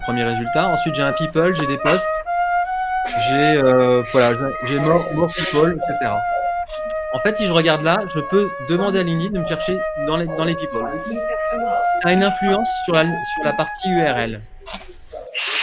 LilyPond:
\new Staff \with { instrumentName = "flute" } { \time 4/4 \tempo 4 = 135 fis''4 f''4 dis''4 cis''4 | dis''4 f''4 fis''4 f''4 | dis''1~ | dis''4 f''2 dis''4~ |
dis''4 cis''2.~ | cis''4 dis''2 cis''4~ | cis''4 dis''4 f''4 fis''4~ | fis''4 gis''2 fis''4 | }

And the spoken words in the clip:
premier résultat. Ensuite, j'ai un people, j'ai des posts. J'ai euh, voilà, j'ai more, people, etc. En fait, si je regarde là, je peux demander à LinkedIn de me chercher dans les, dans les people. Ça a une influence sur la, sur la partie URL.